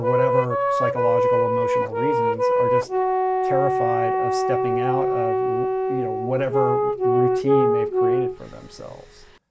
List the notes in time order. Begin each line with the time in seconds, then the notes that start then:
0.00 B4
0.46 C#5
0.92 B4
1.91 A#4
2.36 B4
2.85 F#4
6.47 G#4
6.95 F#4
7.42 G#4
7.88 F#4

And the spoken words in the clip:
whatever psychological, emotional reasons, are just terrified of stepping out of you know whatever routine they've created for themselves.